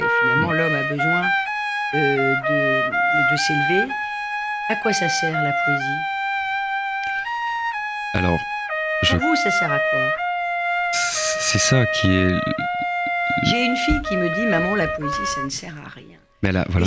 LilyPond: \new Staff \with { instrumentName = "trumpet" } { \time 4/4 \tempo 4 = 124 ais'4 dis''4 f''8 g''8 gis''4 | g''8 f''8 dis''4 f''4 g''4 | gis''2 g''4 f''4 | g''2. ais''4 |
gis''2 dis''4 f''4 | dis''4 f''2 dis''4~ | dis''2 f''2~ | f''4 dis''2 cis''4 | }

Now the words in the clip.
Et finalement, l'homme a besoin euh, de, de s'élever. À quoi ça sert la poésie? Alors, je- Pour vous, ça sert à quoi? C'est ça qui est. J'ai une fille qui me dit Maman, la poésie, ça ne sert à rien. Mais là, voilà.